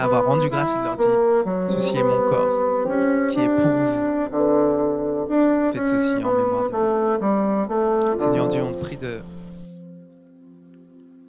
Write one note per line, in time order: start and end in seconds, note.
0.00 0.48 B3
0.50 0.97 E4
0.97 1.44 A#3
1.44 1.92 F#3
1.93 2.87 B3
2.87 3.34 C#4
3.34 4.30 D4
4.30 5.26 D3
5.28 5.74 D4
5.74 6.22 C#4
6.22 6.70 B3
6.71 7.19 A3
7.20 7.68 G3
7.68 8.16 A3
8.17 8.65 D3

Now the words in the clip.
avoir rendu grâce, il leur dit, Ceci est mon corps qui est pour vous. Faites ceci en mémoire de moi. Seigneur Dieu, on te prie de,